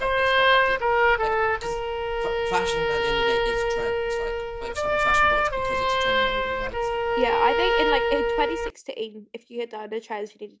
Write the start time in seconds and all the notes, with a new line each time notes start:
0.00 C5
0.80 A#4
1.18 A4
1.61 A#4
4.75 D5
5.51 C5
6.72 A#4